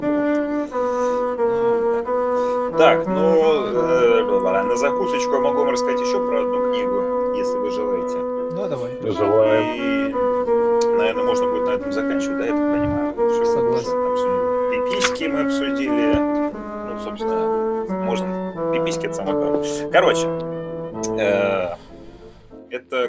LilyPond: \new Staff \with { instrumentName = "bassoon" } { \time 4/4 \tempo 4 = 89 d'4 b4 ais4 b4 | e8 fis8 gis8 e8 b2~ | b1~ | b4. e'8 dis'8 cis'8 b8 ais8~ |
ais8 b4 cis'4 d'4 ais8~ | ais8 b2 cis'4 d'8~ | d'8 gis4 a4 fis4 e8~ | e8 d4 e4. a,4 | }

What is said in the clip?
было. Да. Так, ну, э, на закусочку я могу вам рассказать еще про одну книгу, если вы желаете. Ну, давай. Желаем. И, наверное, можно будет на этом заканчивать, да, я так понимаю. Всё Согласен. уже обсудили. Пиписьки мы обсудили. Ну, собственно, можно... Пиписьки— это самое главное. Короче, э, это